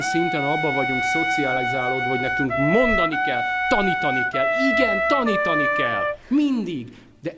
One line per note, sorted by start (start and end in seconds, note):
0.00 2.47 F#5
2.49 3.10 E5
3.11 4.32 F#5
4.32 5.25 E5
5.25 6.17 D5